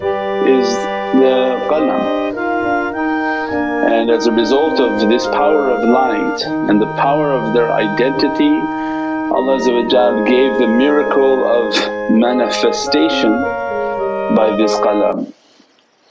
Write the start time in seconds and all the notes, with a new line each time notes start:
0.00 G3 G4 B4 D5
1.75 C4 C5 D#5
2.03 D4
2.32 D#4 F4 A#4 F5
2.63 D4
2.90 D#4 G5
3.46 A#3 D4 G#5
4.05 D#4 G5
4.36 D4
4.64 C4 C5
4.96 A#3
5.23 G#3 F5
5.82 A#3 D4 A#4
6.40 D#3 D#4 G5
8.18 D#4
9.32 G3 A#5
9.89 G#3 C5 G#5
12.20 G#4 D#5
12.83 C#4 C#5 F5
13.08 C4
13.41 A#3 A#4
13.68 G#3
13.96 G3 D#5
14.55 G#3 G#4 C5